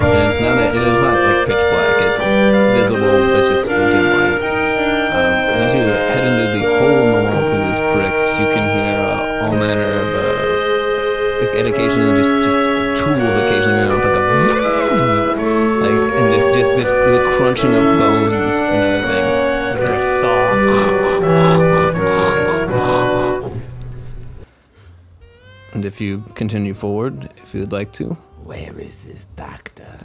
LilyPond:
<<
  \new Staff \with { instrumentName = "oboe" } { \time 4/4 \tempo 4 = 82 f''4 d''4 f''4 g''8 f''8 | dis''4 f''4 g''2 | f''2 g''2~ | g''4 dis''2. |
e''2 fis''4 d''4 | e''4 cis''2 d''4 | e''4 fis''2 d''4~ | d''4 e''8 d''8 cis''4 b'4 | }
  \new Staff \with { instrumentName = "clarinet" } { \time 4/4 ais'4. c''8 d''2 | c''4 ais'2 c''4~ | c''4 ais'2.~ | ais'4 c''2. |
cis''2. b'4~ | b'4 a'4 cis''4 b'4 | a'4. b'8 cis''4 b'4~ | b'4 cis''8 b'8 ais'4 fis'4 | }
  \new Staff \with { instrumentName = "horn" } { \time 4/4 d'8 dis'16 d'16 f'4 ais'4 b'4 | g'4 f'4 dis'2~ | dis'4 d'4 dis'2~ | dis'2 gis'2~ |
gis'2 fis'2 | e'4. fis'8 g'4 fis'4 | e'4 d'4 cis'4 fis'4 | g'2 cis'8 d'16 e'16 d'4 | }
  \new Staff \with { instrumentName = "double bass" } { \time 4/4 ais2~ ais8 gis8 g4 | c'4 d'4 dis'8 d'8 c'8 ais8 | gis4 ais4 dis2~ | dis4 gis2. |
cis'2 ais4 b8 a8 | gis4 a4 ais4 b4 | cis'4 d'4 ais4 b4 | g8 fis8 e4 fis4 b,4 | }
>>